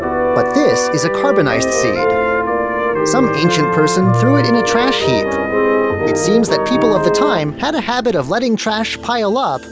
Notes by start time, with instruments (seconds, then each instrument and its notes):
0.00 tuba B3, trombone F#4, horn B4, trumpet D5
0.97 tuba G3, trombone G4
1.46 tuba C4, horn C5, trumpet D#5
1.72 tuba A#3
1.95 tuba A3, trombone F4, trumpet F5
2.46 tuba A#3, horn A#4, trumpet D5
2.93 tuba D#3, trombone G4, trumpet C5
3.42 tuba F3, trombone F4, horn A4
4.02 tuba A#2, horn A#4, trumpet D5
4.51 tuba G#3
4.67 tuba A#3
4.79 tuba G#3
4.99 tuba G3, trombone D#4, trumpet D#5
5.24 trombone C#4
5.49 tuba G#3, trombone C4, horn G#4
5.97 tuba D#3, trombone A#3, horn G4
6.21 tuba F3, horn G#4
6.45 tuba G3, trombone D#4, horn A#4, trumpet C#5
6.69 tuba D#3, horn G4
6.94 tuba G#3, horn G#4, trumpet C5